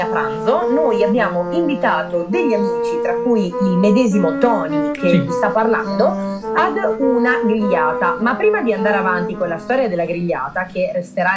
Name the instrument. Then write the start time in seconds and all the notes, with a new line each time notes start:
bassoon
0.00 A3
0.58 A#3
1.15 F3
2.30 A#3
3.50 B3
4.10 C#4
4.67 D4
4.96 C#4
5.26 B3
5.54 A3
5.83 G3
6.41 A3
6.99 A#3
7.59 B3
8.17 G#3
8.74 A3
9.30 G#3